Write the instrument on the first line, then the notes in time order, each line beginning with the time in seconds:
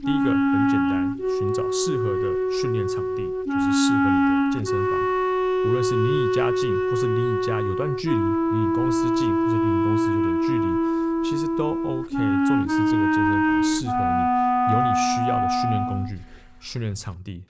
clarinet
0.00 C#4
1.15 F#4
3.46 C#4
4.62 F#4
8.02 E4
12.10 C#4
12.65 D#4
13.82 B3